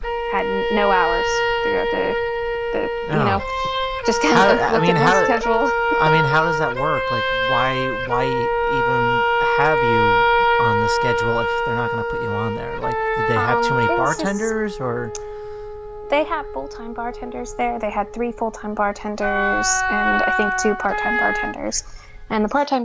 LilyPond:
\new Staff \with { instrumentName = "oboe" } { \time 4/4 \tempo 4 = 89 ais'1~ | ais'4 c''4 ais'4 a'4 | ais'2 c''2 | ais'1~ |
ais'2. a'4 | ais'4 gis'2.~ | gis'1~ | gis'8 fis'2~ fis'8 gis'4 | }